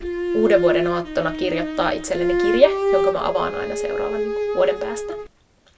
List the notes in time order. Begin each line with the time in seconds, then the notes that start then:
0.01 F4
1.04 D#4
2.11 F4
2.62 G4
3.16 G#4